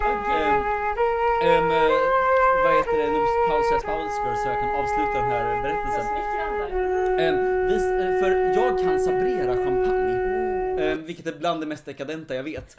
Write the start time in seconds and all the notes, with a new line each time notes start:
0.00 G#4
0.95 A#4
1.88 C5
2.86 A#4
3.84 G#4
6.67 F#4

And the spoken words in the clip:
Åh Ehm, ehm, eh, vad heter det, nu pausar jag Spice Girls så jag kan avsluta den här så berättelsen. smickrande. Ehm, vi, s- eh, för jag kan sabrera champagne. Oh. Ehm, vilket är bland det mest dekadenta jag vet.